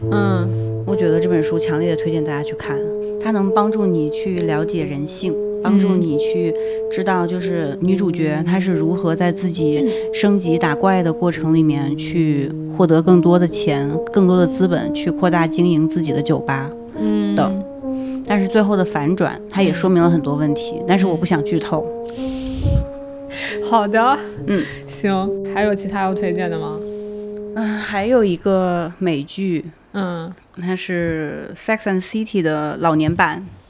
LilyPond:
\new Staff \with { instrumentName = "tuba" } { \time 4/4 \tempo 4 = 69 a,4 a2 gis4 | a4 gis8 fis8 gis4 a4~ | a8 g8 f4 g4 a4 | ais4 dis2 dis'8 gis8 |
ais8 c'8 d'8 dis'4 ais4 dis'8 | cis'8 c'8 ais8 gis4 cis'8 c'8 ais8~ | ais8 gis8 ais8 c'8 cis'4 gis4 | cis4 g4 gis2 | }